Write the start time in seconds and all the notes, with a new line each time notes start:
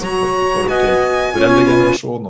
0.00 F#3 F#4 C#5 A#5
0.68 B3 D#5 G#5
1.33 C#4 F4 C#5
1.63 B4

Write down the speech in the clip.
for, i forhold til foreldregenerasjonen.